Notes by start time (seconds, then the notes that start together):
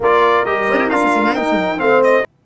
0.00 A#3 F4 A#4 D5
0.45 G3 G4 D#5
0.68 C4
0.89 D4 F4 F5
1.35 D#4 G5
1.77 A3 C4 C5 F5
2.03 D#5